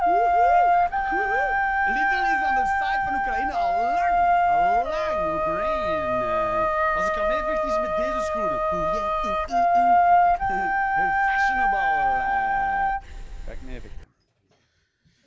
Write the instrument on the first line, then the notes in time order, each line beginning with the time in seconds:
flute
0.00 F5
0.90 G5
3.52 F5
4.84 D#5
9.49 F5
10.38 G5